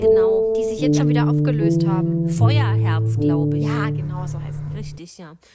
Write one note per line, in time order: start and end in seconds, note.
0.00 0.78 A3
0.78 1.58 D3
1.58 2.38 E3
2.38 3.17 A2
3.17 3.97 D3